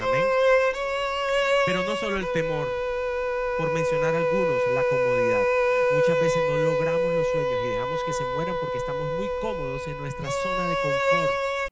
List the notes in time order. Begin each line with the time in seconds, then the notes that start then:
0.00 C5
0.73 C#5
2.21 B4
10.24 C#5